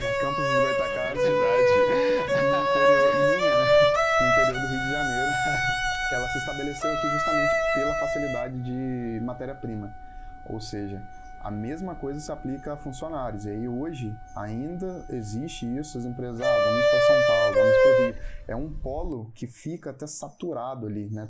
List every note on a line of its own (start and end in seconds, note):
0.01 1.14 C#5
1.15 2.27 B4
2.27 3.39 C#5
3.39 3.95 D5
3.95 4.52 E5
4.53 6.80 F#5
6.81 8.50 E5
8.50 16.42 F#5
16.42 17.53 D5
17.53 18.10 C5